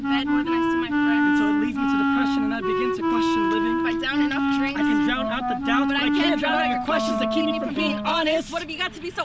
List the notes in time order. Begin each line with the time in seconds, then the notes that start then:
0.00 C#4
0.23 D4
0.43 E4
0.87 D4
1.71 C#4
2.58 F#4
2.98 E4
4.11 D4
4.29 C#4
4.73 D4
5.14 A3
5.37 B3
5.58 C#4
5.99 D4
6.44 B3
6.87 A3
7.72 G#3